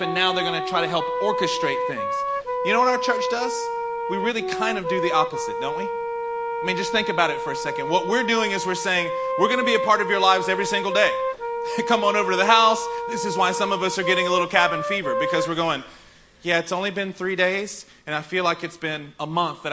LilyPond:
\new Staff \with { instrumentName = "saxophone" } { \time 4/4 \tempo 4 = 124 fis'2 b'2 | cis''4 b'2 ais'4~ | ais'4 fis'4 b'4 ais'4~ | ais'1~ |
ais'2~ ais'8 c''4.~ | c''8 ais'2 c''4 ais'8~ | ais'1~ | ais'4 c''4 d''4 c''4 | }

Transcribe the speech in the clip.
and now they're going to try to help orchestrate things. You know what our church does? We really kind of do the opposite, don't we? I mean, just think about it for a second. What we're doing is we're saying, we're going to be a part of your lives every single day. Come on over to the house. This is why some of us are getting a little cabin fever because we're going, yeah, it's only been three days, and I feel like it's been a month that